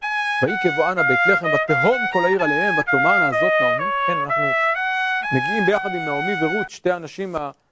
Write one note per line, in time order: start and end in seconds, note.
0.01 0.47 G#5
0.47 0.94 F#5
0.96 1.43 F5
1.43 1.67 D#5
1.68 1.91 F5
1.91 2.12 F#5
2.12 2.36 A#5
2.38 2.85 G#5
2.86 3.31 F5
3.31 3.78 D#5
3.78 4.26 C#5
4.28 4.75 E5
4.75 5.22 F#5
5.22 5.70 G#5
5.72 6.67 F#5